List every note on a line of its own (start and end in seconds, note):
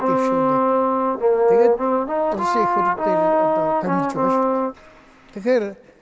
0.00 1.19 C4
1.19 1.77 A#3
1.77 2.07 C4
2.07 2.36 D#4
2.37 2.96 F4
2.97 3.85 D#4
3.85 4.14 C#4
4.14 4.73 C4